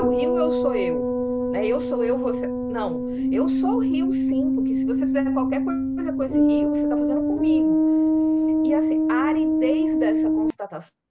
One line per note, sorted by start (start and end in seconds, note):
0.00 3.16 B3
3.16 6.31 C4
6.31 7.36 D4
7.36 10.50 D#4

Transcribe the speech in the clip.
o rio, eu sou eu. Né? Eu sou eu, você. Não, eu sou o rio, sim, porque se você fizer qualquer coisa com esse rio, você está fazendo comigo. E assim, a aridez dessa constatação